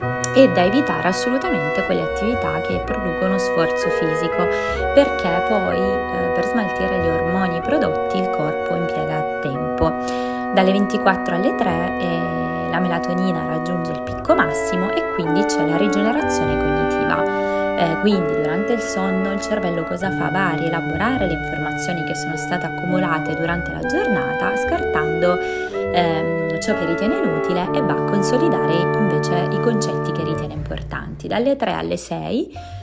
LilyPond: <<
  \new Staff \with { instrumentName = "trumpet" } { \time 4/4 \tempo 4 = 63 dis''4. e''8 fis''4 dis''4~ | dis''8 e''8 fis''4 dis''2 | fis''2 dis''2~ | dis''2. e''4 |
fis''4 g''4 fis''4 e''4~ | e''4 fis''2.~ | fis''4 g''4 fis''4 e''4~ | e''4 d''2. | }
  \new Staff \with { instrumentName = "horn" } { \time 4/4 b'2 cis''4 b'4~ | b'4 cis''4 b'2 | cis''2 b'2~ | b'2. a'4~ |
a'4 g'4 d''4 a'4~ | a'1~ | a'4 b'4 fis'4 b'4 | a'8 g'8 fis'2. | }
  \new Staff \with { instrumentName = "trombone" } { \time 4/4 fis'1 | gis'4 fis'2.~ | fis'1~ | fis'2. e'4 |
d'8 cis'8 d'2 cis'4~ | cis'4 d'2.~ | d'1 | cis'4 a2. | }
  \new Staff \with { instrumentName = "tuba" } { \time 4/4 b,4 b4 ais4 b4 | ais8 gis8 ais4 b2 | ais2 b2~ | b2. cis'4 |
d'4 b4 g4 a4~ | a4 d2. | d'8 cis'8 b4 a4 g4 | a4 d2. | }
>>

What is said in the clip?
e da evitare assolutamente quelle attività che producono sforzo fisico perché poi eh, per smaltire gli ormoni prodotti il corpo impiega tempo. Dalle 24 alle 3 eh, la melatonina raggiunge il picco massimo e quindi c'è la rigenerazione cognitiva. Eh, quindi durante il sonno il cervello cosa fa? Va a rielaborare le informazioni che sono state accumulate durante la giornata, scartando ehm, ciò che ritiene inutile e va a consolidare invece i concetti che ritiene importanti. Dalle 3 alle 6